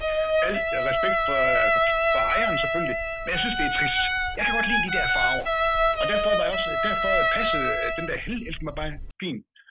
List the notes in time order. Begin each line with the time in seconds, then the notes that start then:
0.00 D#5
0.53 E5
3.31 F#5
4.38 G#5
4.87 F#5
5.45 E5
5.95 D#5
6.52 E5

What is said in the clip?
alt respekt for, for ejeren selvfølgelig, men jeg synes, det er trist. Jeg kan godt lide de der farver. Ja. Og derfor var jeg også, derfor passede den der held mig bare fint.